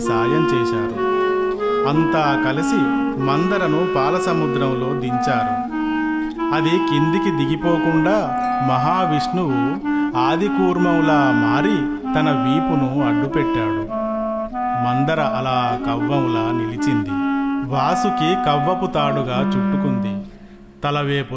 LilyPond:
\new Staff \with { instrumentName = "clarinet" } { \time 4/4 \tempo 4 = 95 f'4. fis'4 gis'8 e'8 dis'8 | cis'4 fis'2. | b4 dis'4 e'2 | dis'4 b2 cis'8 d'8 |
e'8 cis'8 d'2 c'4~ | c'8 d'8 e'4 a4 b4 | a8 b8 cis'16 d'16 e'4 d'8 cis'4 | b2 a8 g4. | }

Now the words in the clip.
సాయం చేశారు. అంతా కలిసి మందరను పాలసముద్రంలో దించారు. అది కిందికి దిగిపోకుండా మహావిష్ణువు ఆదికూర్మంలా మారి తన వీపును అడ్డుపెట్టాడు. మందర అలా కవ్వంలా నిలిచింది. వాసుకి కవ్వపు తాడుగా చుట్టుకుంది. తలవేపు